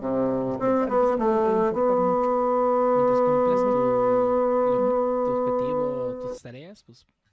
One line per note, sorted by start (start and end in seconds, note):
0.00 0.58 C3
0.58 0.87 C4
0.88 1.17 B3
1.18 1.73 A3
1.73 6.34 B3